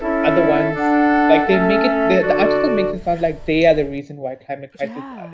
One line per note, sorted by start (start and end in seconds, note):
0.00 0.73 C#4
0.00 0.72 E4
0.00 2.96 A4
0.00 0.74 E5
0.72 1.46 D4
0.72 1.47 F#5
1.46 2.20 A3
1.46 2.19 C#4
1.46 2.21 E5
2.19 2.98 D3
2.19 2.93 F#4
2.19 2.96 D5